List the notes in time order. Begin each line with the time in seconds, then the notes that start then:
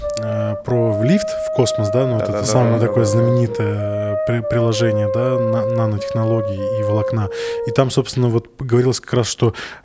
0.00 D5
0.66 D#5
2.53 D5
2.83 C5
3.46 A#4
3.75 D#5
4.41 D5
4.70 C5
5.95 C#5
6.56 C5
7.20 A#4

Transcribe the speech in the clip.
э, про лифт в космос, да, ну, да, вот да, это да, самое да, такое да, знаменитое да. При, приложение, да, на, нанотехнологий и волокна. И там, собственно, вот говорилось как раз, что э,